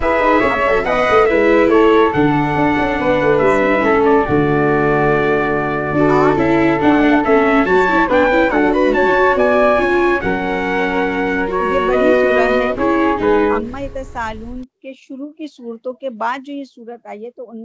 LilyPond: <<
  \new Staff \with { instrumentName = "trumpet" } { \time 4/4 \tempo 4 = 141 e''2 fis''4 e''4 | cis''4 fis''2. | e''4. d''2~ d''8~ | d''2. e''4 |
fis''4 e''4 a''4 g''4 | fis''8 b''8 a''4 gis''2 | fis''2. cis''4 | dis''2 cis''4 b'4 | }
  \new Staff \with { instrumentName = "flute" } { \time 4/4 b'4 cis''4 dis''4 b'4 | a'2. b'4~ | b'4 a'4 fis'2~ | fis'2 a'2~ |
a'2 cis''4 b'4 | a'8 b'8 cis''4 d''4 cis''4 | ais'1 | b'2 gis'2 | }
  \new Staff \with { instrumentName = "viola" } { \time 4/4 gis'4. a'8 b'4 e'4~ | e'4 d'2.~ | d'4 cis'4 a2~ | a2 fis'4 e'4 |
d'4 cis'4 fis'8 e'8 d'8 e'8 | fis'2. f'4 | cis'2. fis'4~ | fis'2 e'4 dis'4 | }
  \new Staff \with { instrumentName = "tuba" } { \time 4/4 e'8 dis'8 cis'4 b8 a8 gis4 | a4 d4 d'8 cis'8 b8 a8 | g4 a4 d2~ | d2 d'4 cis'4 |
d'4 a4 fis4 b8 cis'8 | d'4 cis'4 b4 cis'4 | fis1 | b2 cis'4 gis4 | }
>>